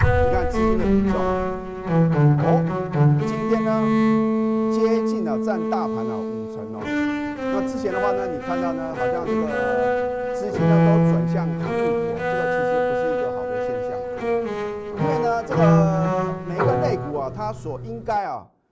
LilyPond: \new Staff \with { instrumentName = "double bass" } { \time 4/4 \tempo 4 = 112 b4 a8 g8 fis4. e8 | d8 e8 fis8 d8 a2~ | a1~ | a8. d'4 c'4 b4 c'16~ |
c'8. b8 a8 b2 e16~ | e4.~ e16 ais4 b4~ b16~ | b2~ b8 ais8 gis4 | dis4 e4 fis4 b,4 | }